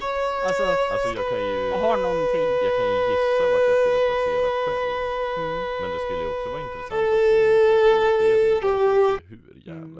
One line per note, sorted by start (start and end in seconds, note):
0.00 1.15 C#5
1.16 6.89 B4
6.89 8.62 A4
8.62 9.19 G4